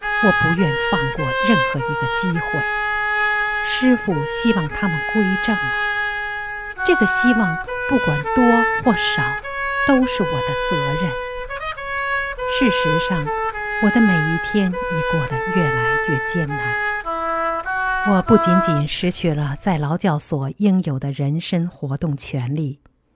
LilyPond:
\new Staff \with { instrumentName = "oboe" } { \time 4/4 \tempo 4 = 102 gis'4 ais'4 c''4 ais'4 | gis'2. ais'4 | gis'2.~ gis'8 fis'8~ | fis'4 b'4 a'4 gis'4 |
cis''4 b'2~ b'8 cis''16 dis''16 | cis''4 b'4. a'8 gis'4~ | gis'4 b'4 a'2 | gis'4 e'4 fis'4 e'4 | }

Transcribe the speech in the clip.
我不愿放过任何一个机会。师傅希望他们归正啊，这个希望不管多或少，都是我的责任。事实上，我的每一天已过得越来越艰难。我不仅仅失去了在劳教所应有的人身活动权利。